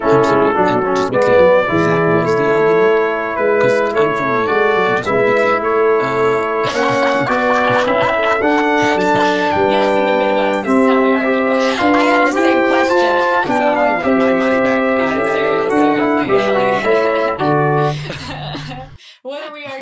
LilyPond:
<<
  \new Staff \with { instrumentName = "trumpet" } { \time 4/4 \tempo 4 = 107 a'2 d''2 | cis''2 b'4 cis''4 | d''4 e''4 cis''2 | fis''4 d''4 e''4 fis''4 |
a''4 g''2 e''4~ | e''4 f''4 g''4 a''4 | g''8 f''8 e''2. | fis''4 e''2 d''4 | }
  \new Staff \with { instrumentName = "horn" } { \time 4/4 e'4 fis'4 b'4 gis'4 | a'2 b'4 a'4~ | a'4 b'4 a'2 | cis''4 b'4. a'4.~ |
a'4 b'2 g'4 | c''4 b'4 c''2 | d''4 c''2 a'4~ | a'4 b'4 cis''4 a'4 | }
  \new Staff \with { instrumentName = "trombone" } { \time 4/4 cis'4 d'8 cis'8 b4 e'4~ | e'1 | fis'4 e'2. | cis'4 fis'4 e'4 d'4~ |
d'2. c'4 | g'4 f'4 g'4 f'4 | d'4 g'2. | fis'8 e'8 g'8 fis'8 e'4 fis'4 | }
  \new Staff \with { instrumentName = "tuba" } { \time 4/4 a8 gis8 fis4 gis8 fis8 e4 | a2 gis4 a4 | gis8 fis8 gis4 a2 | ais4 b4 cis'4 d'4 |
fis4 g2 c'4~ | c'4 d'4 e'4 f'4 | b4 c'2 cis'4 | d'4 g4 a4 d4 | }
>>